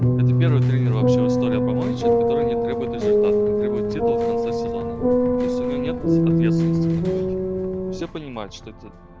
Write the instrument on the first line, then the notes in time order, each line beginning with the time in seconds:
tuba
0.00 B2
1.00 B3
2.01 A#3
2.99 G#3
3.98 A#3
5.01 B3
6.03 E3
7.01 F#3